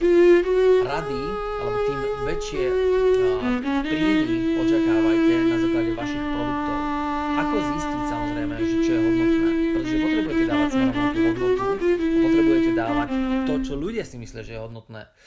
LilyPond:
\new Staff \with { instrumentName = "viola" } { \time 4/4 \tempo 4 = 140 f'4 fis'4 gis'2~ | gis'2 fis'2 | b8 cis'8 dis'4 e'2~ | e'2 d'2~ |
d'1 | e'2. dis'4 | e'8 d'8 c'8 d'8 e'8 fis'8 g'8 f'8 | e'2 d'8 c'4. | }